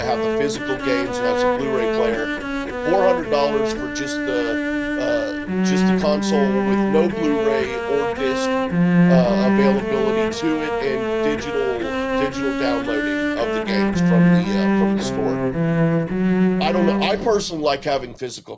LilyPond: \new Staff \with { instrumentName = "cello" } { \time 4/4 \tempo 4 = 112 a4 d'8 cis'8 b4 a4 | d'8 cis'8 b4 a4 d'4~ | d'2~ d'16 fis4 g8.~ | g4~ g16 a4 ais4 c'8.~ |
c'16 f4 g4 a4 ais8.~ | ais16 a4 ais8. c'4 cis'4 | d'4 a8 g8 f4 g4 | c4 e4 fis4 g4 | }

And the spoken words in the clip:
have the physical games and has a Blu-ray player four hundred dollars for just the uh, just the console with no Blu-ray or disc uh, availability to it, and digital digital downloading of the games from the uh, from the store. I don't know. I personally like having physical